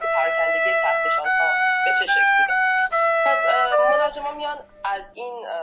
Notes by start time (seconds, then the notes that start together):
0.00 E5
1.24 F#5
2.07 G5
2.48 F#5
2.91 E5
3.70 D5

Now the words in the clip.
که پراکندگی کهکشان ها به چه شکل بوده. پس منجما میان از این